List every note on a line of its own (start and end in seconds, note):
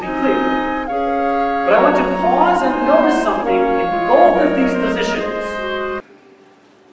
0.00 0.89 C4
0.00 0.87 D#4
0.00 0.86 D#5
0.00 0.86 G#5
0.86 1.75 C#4
0.86 1.74 G#4
0.86 2.59 C#5
0.86 1.72 F5
1.74 2.61 F#3
1.74 2.17 F#4
1.74 2.61 A#5
2.17 2.57 F4
2.57 3.42 G#3
2.57 3.42 D#4
2.57 3.44 C5
2.57 3.01 G#5
3.01 3.22 F#5
3.24 3.45 G#5
3.42 3.85 A#3
3.42 3.85 C#4
3.42 4.73 C#5
3.42 4.31 F5
3.88 4.32 G#3
3.88 4.31 F4
4.31 5.17 F#3
4.31 5.14 A#4
4.31 6.00 D#5
4.73 4.94 C5
4.95 5.16 A#4
5.14 5.57 G#4
5.14 6.00 C5
5.20 6.00 G#3
5.57 6.00 F#4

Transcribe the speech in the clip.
be clear. But I want to pause and notice something in both of these positions.